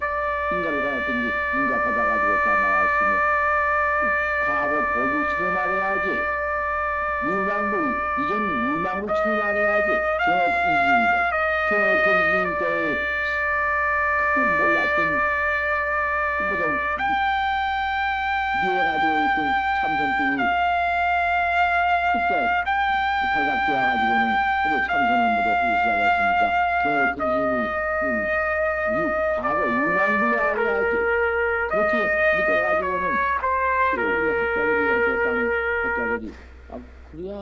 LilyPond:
\new Staff \with { instrumentName = "trumpet" } { \time 4/4 \tempo 4 = 53 d''1~ | d''1 | dis''4 f''4 dis''4 d''4~ | d''2. g''4~ |
g''2 f''2 | g''2 f''2 | dis''2 d''4 ais'4 | dis''4 cis''8 c''8 ais'2 | }